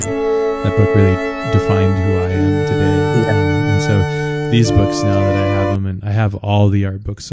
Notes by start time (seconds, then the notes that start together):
0.00 A3 C#4 A4 E5
2.29 D3 D4 F#5
4.61 D4 F4 D5
5.19 B4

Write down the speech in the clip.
That, that, book really defined who I am today. Yeah. Um, and so these books now that I have them, and I have all the art books.